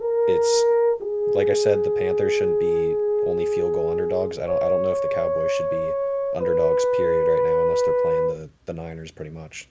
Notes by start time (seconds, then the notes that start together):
0.00 A#4
1.00 G#4
4.44 C#5
6.39 B4